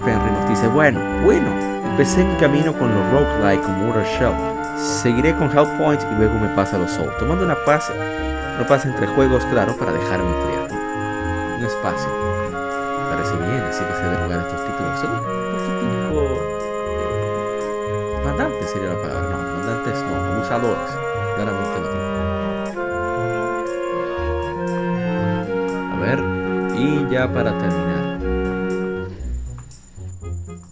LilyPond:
<<
  \new Staff \with { instrumentName = "clarinet" } { \time 4/4 \tempo 4 = 66 g'4 b'4 cis''4 d''4 | e''4 f''2.~ | f''8. g''4 gis''4 dis''4 gis''16~ | gis''4.~ gis''16 f''4 fis''4 f''16~ |
f''8. dis''2.~ dis''16~ | dis''4 f''2. | dis''4 f''4 cis''4 c''4 | ais'2 cis''4 ais'4 | }
  \new Staff \with { instrumentName = "saxophone" } { \time 4/4 d'4 g'2 a'4~ | a'2.~ a'8. d''16~ | d''8. dis''4 gis'4 ais'4 gis'16~ | gis'8. c''4 cis''4 dis''4 cis''16~ |
cis''4.~ cis''16 c''2~ c''16~ | c''4 cis''2.~ | cis''4 c''4. ais'4 a'8 | ais'4 fis'4 gis'4 fis'4 | }
  \new Staff \with { instrumentName = "clarinet" } { \time 4/4 b4 d'4 e'4 d'4~ | d'8 cis'8 d'2~ d'8. ais'16~ | ais'4.~ ais'16 dis'4 f'4 dis'16~ | dis'8. gis'2.~ gis'16~ |
gis'8. ais'4 gis'2~ gis'16~ | gis'2. ais'4~ | ais'4 f'2~ f'8 dis'8 | cis'1 | }
  \new Staff \with { instrumentName = "cello" } { \time 4/4 g,4 g4 fis8 e8 fis8 d8 | a4 d2 d'8. ais16~ | ais8. dis'8 cis'8 c'4 cis'4 c'16~ | c'8. gis4 cis'4 c'4 cis'16~ |
cis'8. fis4 gis2~ gis16~ | gis4 cis'4. c'8 ais8 gis8 | g4 a4 ais4 f4 | fis2 f4 fis4 | }
>>